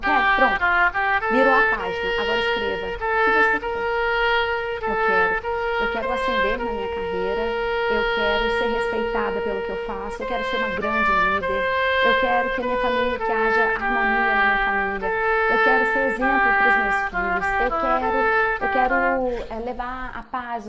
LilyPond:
\new Staff \with { instrumentName = "oboe" } { \time 4/4 \tempo 4 = 100 g'4 f'8 g'8 a'4 ais'4~ | ais'4 a'4 ais'2 | a'4 ais'4 c''4 ais'4~ | ais'1~ |
ais'4 c''4 d''4 c''4~ | c''4 b'4 a'4 g'4~ | g'4 a'2 g'4~ | g'8 f'8 g'8 e'8 a'4 g'8 f'8 | }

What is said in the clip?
quero, pronto, virou a página. Agora escreva o que você quer. Eu quero eu quero ascender na minha carreira, eu quero ser respeitada pelo que eu faço, eu quero ser uma grande líder, eu quero que a minha família, que haja harmonia na minha família, eu quero ser exemplo para os meus filhos, eu quero, eu quero é, levar a paz